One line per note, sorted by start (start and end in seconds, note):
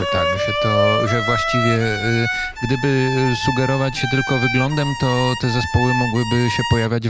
0.00 0.36 C#5
0.36 1.06 D5
1.06 1.78 E5
1.79 2.52 F#5
2.55 3.95 A5
3.95 4.67 G5
4.70 5.42 A#5
5.42 6.14 A5
6.14 6.87 A#5